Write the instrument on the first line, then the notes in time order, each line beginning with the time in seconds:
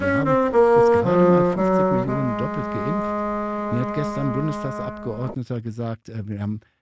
bassoon
0.00 C#4
0.24 C4
0.52 A#3
1.03 F3
1.56 F#3
2.06 G#3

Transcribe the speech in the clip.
Wir haben jetzt gerade mal 50 Millionen doppelt geimpft. Mir hat gestern ein Bundestagsabgeordneter gesagt, äh, wir haben